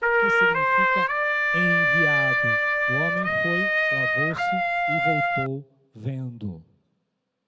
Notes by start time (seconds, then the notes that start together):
0.01 A#4
0.54 C5
1.08 D5
3.23 D#5
4.37 F5